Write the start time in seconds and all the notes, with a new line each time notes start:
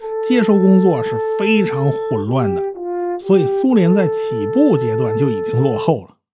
0.00 A4
2.28 G4
2.75 F4
3.21 G4
3.68 A4